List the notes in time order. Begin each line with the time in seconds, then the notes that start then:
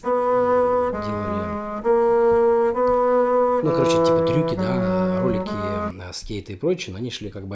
0.03 B3
0.92 G#3
1.83 A#3
2.73 B3
3.63 E3
4.56 F#3
5.45 G#3